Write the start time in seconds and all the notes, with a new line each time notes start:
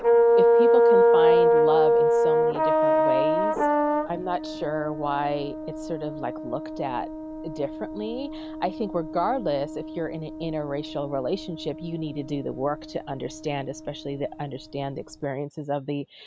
0.00 A#3
2.55 D#4
3.58 D4
4.06 D#4